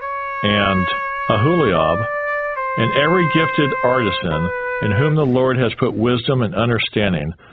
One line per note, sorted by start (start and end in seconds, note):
0.00 1.71 C#5
1.72 2.56 D5
2.56 4.27 C5
4.30 5.16 B4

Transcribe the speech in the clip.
and Aholiab and every gifted artisan in whom the Lord has put wisdom and understanding